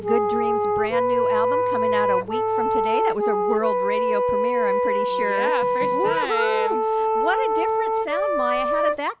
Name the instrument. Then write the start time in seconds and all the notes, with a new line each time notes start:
saxophone
0.00 G#4
0.89 B4
2.26 A4
3.14 G#4
3.59 B4
6.29 A4
8.06 D5